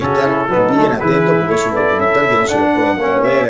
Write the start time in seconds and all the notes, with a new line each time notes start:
0.00 C#3 C#4 F#4 A4
0.23 E4
0.48 F#3 B3 D#4
0.74 A3
0.99 E3 E4 G#4 B4
1.46 A3 A4 C#5
1.71 B3 D5
1.98 C#4 E5
2.47 D4 F#5
2.74 B4
2.96 A#3 C#4 C#5
3.23 E5